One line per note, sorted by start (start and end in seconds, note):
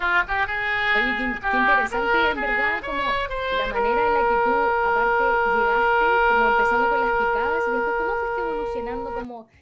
0.00 0.22 F4
0.28 0.46 G4
0.46 1.40 G#4
1.42 1.89 G4
1.91 2.35 A#4
2.35 2.82 G#4
2.82 3.29 C#5
3.29 3.74 C5
3.74 9.25 A#4